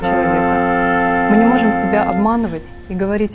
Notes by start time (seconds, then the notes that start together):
0.00 F3 C4 A4 F5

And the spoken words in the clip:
человека. Мы не можем себя обманывать и говорить